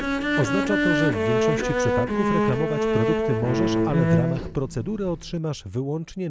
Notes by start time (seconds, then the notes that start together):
0.00 C#4
0.21 D4
0.44 C#4
0.67 D4
1.13 A3
1.61 B3
2.08 G#3
2.53 A3
3.43 A2
3.91 E3